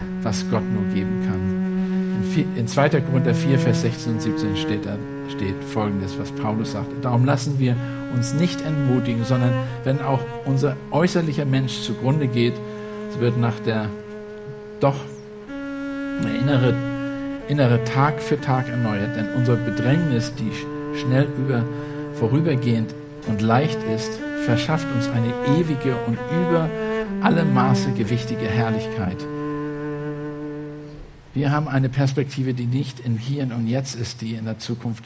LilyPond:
\new Staff \with { instrumentName = "cello" } { \time 4/4 \tempo 4 = 62 fis2. e4 | dis4 cis2. | cis'4. c'8 ais4 gis4~ | gis1 |
cis'2 a4 d'4~ | d'4 d2. | a4 d'8 cis'8 b8 ais8 b8 a8 | g4 a4 d2 | }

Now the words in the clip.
was Gott nur geben kann. In 2. Korinther 4, Vers 16 und 17 steht, da, steht Folgendes, was Paulus sagt. Darum lassen wir uns nicht entmutigen, sondern wenn auch unser äußerlicher Mensch zugrunde geht, so wird nach der doch innere, innere Tag für Tag erneuert. Denn unsere Bedrängnis, die schnell über, vorübergehend und leicht ist, verschafft uns eine ewige und über alle Maße gewichtige Herrlichkeit. Wir haben eine Perspektive, die nicht im Hier und Jetzt ist, die in der Zukunft